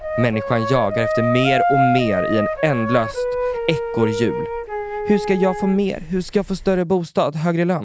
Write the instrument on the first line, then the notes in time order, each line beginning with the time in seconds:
flute
0.00 D#5
0.31 C#5
0.88 D#5
1.44 F5
1.98 D#5
2.56 C#5
3.14 B4
3.53 A#4
4.67 G#4